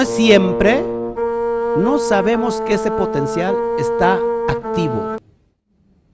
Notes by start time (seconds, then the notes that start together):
0.00 A#2
1.15 A#3
2.31 A3
3.45 A#3
4.62 A3